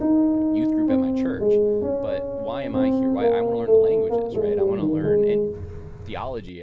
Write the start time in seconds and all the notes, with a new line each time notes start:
0.00 D#4
0.87 C4
1.40 G#3
1.81 C#4
2.73 C4
3.20 A#3
3.66 A3
4.10 A#3
4.34 G#3
4.57 G3
4.78 D#3
5.03 G#3